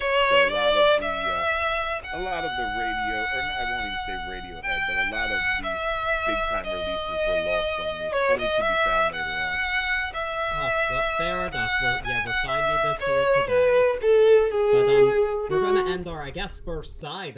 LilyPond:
\new Staff \with { instrumentName = "violin" } { \time 4/4 \tempo 4 = 120 cis''4 d''4 e''2 | fis''1~ | fis''4~ fis''16 g''4 fis''4 e''8.~ | e''4~ e''16 dis''2~ dis''8.~ |
dis''16 cis''8 dis''8 e''4 fis''4.~ fis''16~ | fis''16 e''2~ e''8. fis''4 | gis''8 fis''8 e''4 cis''4 b'4 | a'4 gis'2 fis'4 | }